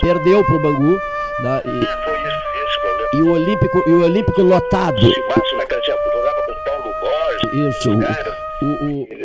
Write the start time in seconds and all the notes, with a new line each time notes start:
0.00 C5
0.79 D5
1.64 D#5
2.43 D5
3.25 C5
4.04 B4
4.86 C5
5.69 D5
6.47 D#5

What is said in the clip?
Perdeu para o Bangu. Né, e, ah, foi isso, esse problema. E o Olímpico, e o Olímpico lotado. Márcio, naquela jogava com Paulo Borges. Isso. O, o,